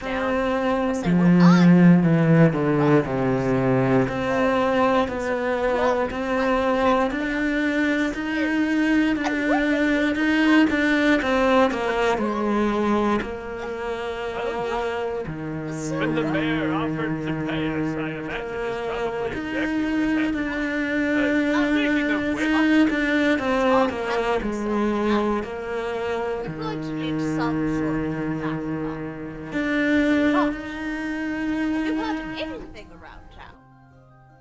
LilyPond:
\new Staff \with { instrumentName = "cello" } { \time 4/4 \tempo 4 = 59 c'4 f4 e8 d8 c4 | c'4 b4 c'4 d'4 | dis'4 d'4 dis'8 d'8 c'8 ais8 | gis4 ais2 dis4~ |
dis2 ais4 dis'4 | d'2 dis'8 d'8 c'8 ais8 | gis4 ais4 dis2~ | dis4 d'4 dis'2 | }